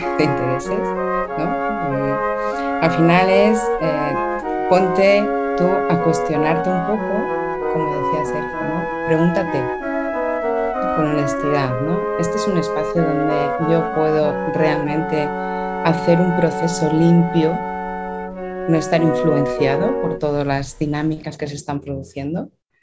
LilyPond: <<
  \new Staff \with { instrumentName = "flute" } { \time 4/4 \tempo 4 = 95 cis''4. dis''8 f''4 dis''4 | f''4 fis''4 gis''4 fis''4 | f''2 fis''4 gis''4 | fis''16 b''8. gis''2.~ |
gis''8 fis''4 e''8 dis''2~ | dis''8 f''4 fis''4 gis''4 fis''8~ | fis''1~ | fis''4 cis''4 dis''4 cis''4 | }
  \new Staff \with { instrumentName = "flute" } { \time 4/4 gis'4 ais'8 c''8 cis''4 c''4 | cis''2 c''4 ais'8 c''8 | cis''2. b'4~ | b'2.~ b'8 e''8~ |
e''4 dis''8 cis''4 c''4.~ | c''8 cis''2 b'4 a'8~ | a'1~ | a'4 fis'2. | }
  \new Staff \with { instrumentName = "horn" } { \time 4/4 f'4 fis'4 gis'2~ | gis'4 ais'4 dis'8 f'8 fis'4 | gis'2 cis'4 fis'4~ | fis'4. dis'8 e'4 fis'8 e'8 |
dis'8 cis'8 dis'8 e'8 fis'8 gis'4.~ | gis'4. cis'2~ cis'8~ | cis'1~ | cis'2 b4 cis'4 | }
  \new Staff \with { instrumentName = "bassoon" } { \time 4/4 cis'4 fis4 cis4 gis4 | cis'8 c'8 ais4 c'8 gis8 dis'4 | cis'4. b8 ais8 gis8 fis8 e8 | dis8 cis8 b,8 e4 e'8 dis'8 cis'8 |
b8 ais8 c'8 cis'4 gis4.~ | gis8 cis'8 b8 a8 gis8 fis8 f8 fis8~ | fis1~ | fis2 b4 ais4 | }
>>